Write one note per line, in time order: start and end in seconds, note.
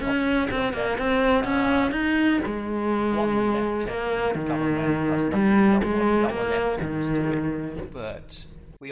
0.00 0.48 C#4
0.50 0.73 C4
0.73 0.97 A#3
0.98 1.44 C4
1.44 1.91 C#4
1.91 2.40 D#4
2.45 3.87 G#3
3.87 4.34 A#3
4.34 5.31 D#3
5.32 5.81 G3
5.83 6.29 G#3
6.29 6.78 A#3
6.80 7.77 D#3